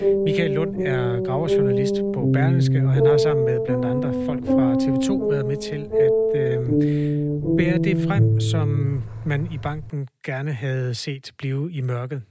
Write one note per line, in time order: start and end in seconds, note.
0.00 0.74 G3
0.76 1.45 F#3
1.45 2.19 G3
2.19 2.93 C3
2.96 3.67 A3
3.67 4.41 B3
4.46 5.19 C4
5.19 5.91 G#3
5.91 6.65 A3
6.68 7.42 D3
7.44 8.14 E3
8.14 8.89 A2